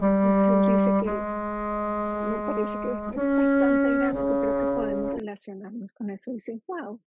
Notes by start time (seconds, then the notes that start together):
0.00 G3
1.05 G#3
3.15 C#4
4.12 C#3